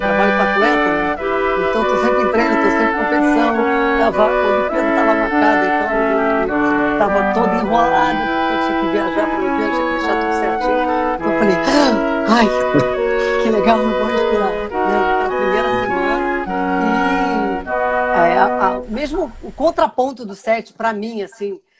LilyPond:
<<
  \new Staff \with { instrumentName = "flute" } { \time 4/4 \tempo 4 = 102 g''4 fis''4 e''4 d''4 | e''4 fis''2 d''4 | e''4 fis''4 e''4 d''4~ | d''4 g''2 gis''4~ |
gis''4 fis''2 e''4~ | e''4 dis''4 cis''4 dis''4~ | dis''4 fis''4 gis''2 | fis''2 dis''2 | }
  \new Staff \with { instrumentName = "oboe" } { \time 4/4 d''2 b'2 | a'4. b'8 cis''4 b'4 | a'2~ a'8 g'8 fis'4 | g'8 a'8 b'2. |
cis''2 b'8 a'8 gis'4 | ais'4 b'4 cis''4 b'4~ | b'4 ais'4 dis''4 cis''8 gis'8 | ais'2 fis'2 | }
  \new Staff \with { instrumentName = "clarinet" } { \time 4/4 b'4 a'4 g'4 fis'4 | e'4 d'4 cis'4 fis'4 | e'4 d'4 cis'4 d'4 | b4 e'8 dis'8 e'2~ |
e'2 dis'4 e'4~ | e'4 fis'2. | gis'4 fis'2 f'4 | cis'2 b2 | }
  \new Staff \with { instrumentName = "bassoon" } { \time 4/4 g4 d'4 e'4 b4 | cis'4 d'4 ais4 b4 | cis'4 d'4 a4 d4 | g8 fis8 e4 e'4. dis'8 |
cis'8 b8 a4 b4 e4 | cis'4 b4 ais4 b4 | ais8 gis8 dis'4 b4 cis'4 | fis2 b2 | }
>>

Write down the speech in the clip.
Trabalho com atleta, né? Então, tô sempre em treino, tô sempre em competição. Tava, a Olimpíada estava marcada, então eu estava toda enrolada, porque eu tinha que viajar para a Olimpíada, tinha que deixar tudo certinho. Então, eu falei, ai, que legal, eu vou respirar. Né? Naquela primeira Uhum. semana. E é, a, a, mesmo o contraponto do set, para mim, assim,